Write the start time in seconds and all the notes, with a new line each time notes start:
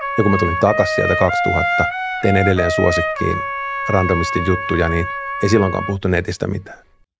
0.00 C#5
0.65 D#5
1.28 F5
1.91 F#5
2.23 F5
2.56 D#5
3.15 C#5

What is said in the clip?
Ja kun mä tulin takaisin sieltä 2000, tein edelleen suosikkiin randomisti juttuja, niin ei silloinkaan puhuttu netistä mitään.